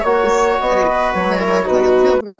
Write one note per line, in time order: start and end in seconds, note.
0.00 0.58 A#3
0.00 1.39 F#4
0.00 0.81 C#5
0.00 0.58 C#5
0.59 1.14 B3
0.59 1.13 D#5
0.85 1.39 B4
1.13 1.67 F#3
1.13 1.67 C#5
1.39 1.64 E4
1.39 1.64 A#4
1.64 2.21 B2
1.64 2.18 D#4
1.64 2.18 F#4
1.64 2.21 B4